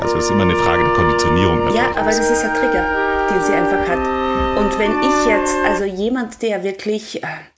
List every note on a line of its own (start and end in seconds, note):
0.00 1.92 A#3
0.00 1.94 F4
0.00 1.94 D5
0.00 1.94 A#5
1.92 2.89 D#3
1.92 2.91 D#4
1.92 3.87 A#4
1.92 3.85 G5
2.89 3.37 D#4
2.89 4.82 G4
3.39 3.87 D4
3.85 4.83 C4
3.85 4.84 D#5
3.85 5.79 A5
4.82 5.80 D4
4.82 5.78 F#4
4.82 5.31 D5
5.31 5.80 C5